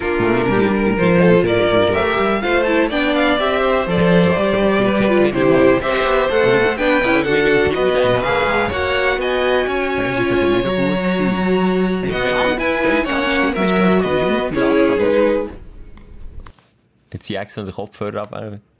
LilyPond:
<<
  \new Staff \with { instrumentName = "violin" } { \time 4/4 \tempo 4 = 124 ais'2 c''4 d''4 | e''4 f''8 a''8 g''8 f''8 e''4 | d''2. c''4 | e''4 fis''4 g''4 fis''4 |
dis''4 f''4 fis''4 gis''4~ | gis''2 ais''2~ | ais''4 fis''4 gis''4 fis''4 | e''4 dis''4 cis''4 b'4 | }
  \new Staff \with { instrumentName = "violin" } { \time 4/4 f'4 g'8 ais'4 a'8 ais'4~ | ais'4 c''4 d''4. c''8~ | c''2 b'4 g'4 | c''2 b'4 a'4 |
b'2 cis''4 dis''4 | cis''1~ | cis''4 dis''4 b'4 cis''4 | ais'4 b'4 gis'2 | }
  \new Staff \with { instrumentName = "viola" } { \time 4/4 d'2 f'2 | g'4 f'8 e'8 d'4 g'4 | a'4 g'4. f'8 e'4 | g'4 a'4 d'8 e'8 fis'4~ |
fis'4 gis'4 fis'2~ | fis'4 f'4 fis'2~ | fis'2 e'8 dis'8 cis'4 | fis'2 e'4 dis'4 | }
  \new Staff \with { instrumentName = "cello" } { \time 4/4 ais8 a8 g4 f4 ais4 | a8 g8 a4 b4 c'4 | f4 g2 c4 | c'8 b8 a4 b8 cis'8 d'4 |
b4 ais8 gis8 ais4 b4 | cis'2 fis2~ | fis4 b4 e'4 ais4 | fis4 b4 cis'4 gis4 | }
>>